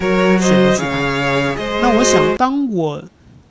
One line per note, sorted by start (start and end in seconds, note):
0.00 0.76 F#3
0.00 0.76 F#4
0.00 0.38 A#4
0.00 0.40 C#5
0.39 0.78 C5
0.39 0.79 D#5
0.76 1.56 C#3
0.76 1.95 G#4
0.76 1.57 C#5
0.76 1.55 F5
1.55 2.37 G#3
1.55 2.37 C5
1.55 2.34 D#5
1.96 2.36 F#4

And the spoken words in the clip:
选择去爱，那我想，当我